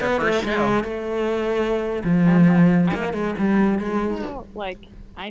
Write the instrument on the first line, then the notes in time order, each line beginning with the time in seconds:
cello
0.00 B3
0.21 A3
0.44 G#3
0.83 A3
2.03 F3
2.93 A#3
3.13 G#3
3.38 G3
3.78 G#3